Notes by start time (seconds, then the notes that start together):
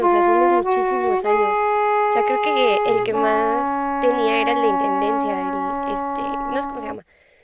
0.00 F4
0.62 F#4
1.21 G#4
3.08 C#4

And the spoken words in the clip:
o sea, son de muchísimos años. O sea, creo que el que más tenía era el de intendencia, el, este, no sé cómo se llama,